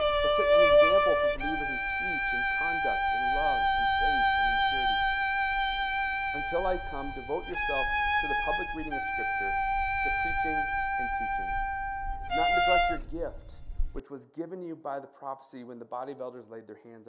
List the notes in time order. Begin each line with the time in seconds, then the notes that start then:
0.00 D5
1.39 G5
7.53 G#5
8.89 G5
12.29 F5